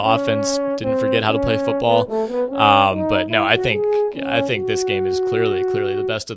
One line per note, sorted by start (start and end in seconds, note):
0.02 0.81 C#4
0.81 1.23 C4
1.26 1.85 C#4
1.85 2.06 B3
2.08 2.28 A3
2.28 2.47 B3
2.47 2.89 C#4
2.90 3.29 D#4
3.29 3.50 E4
3.52 3.70 F#4
3.70 4.12 G#4
4.14 4.51 C#4
4.51 6.17 F#4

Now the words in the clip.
offense didn't forget how to play football. Um, but no, I think I think this game is clearly clearly the best of